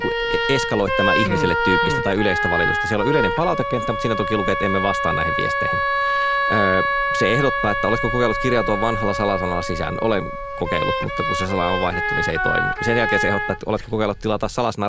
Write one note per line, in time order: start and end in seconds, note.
0.00 0.83 A#4
0.86 1.28 C5
1.29 2.14 A#4
2.16 2.97 G#4
2.97 3.40 A#4
3.42 10.64 C#5
10.64 11.06 C5
11.06 11.48 C#5
11.48 11.90 C5
11.91 12.33 G#4
12.33 12.76 F#4
12.76 13.61 G#4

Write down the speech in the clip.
kuin eskaloittamaa ihmiselle mm, tyyppistä mm. tai yleistä valitusta. Siellä on yleinen palautekenttä, mutta siinä toki lukee, että emme vastaa näihin viesteihin. Öö, se ehdottaa, että oletko kokeillut kirjautua vanhalla salasanalla sisään. Olen kokeillut, mutta kun se sala on vaihdettu, niin se ei toimi. Sen jälkeen se ehdottaa, että oletko kokeillut tilata salasana